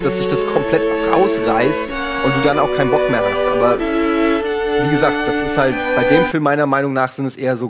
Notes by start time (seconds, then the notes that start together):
0.00 F#3 F#4 A4 C#5
0.35 G#3
0.62 A3 E4
1.55 B4
1.87 A#3 C#4 C#5 F#5
2.50 B3 F#4 B4 D5
3.16 G4
3.77 C#4 E4 A4 E5
4.40 D4 F#5
5.69 B3 B4 G5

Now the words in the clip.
dass sich das komplett rausreißt und du dann auch keinen Bock mehr hast. Aber wie gesagt, das ist halt bei dem Film meiner Meinung nach sind es eher so